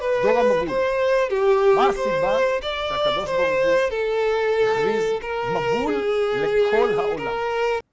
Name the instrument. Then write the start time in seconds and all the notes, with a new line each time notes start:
violin
0.00 B4
0.68 C5
1.29 G4
1.96 C5
2.61 D5
3.26 C5
3.90 A4
5.21 A#4
5.86 G#4
7.17 A#4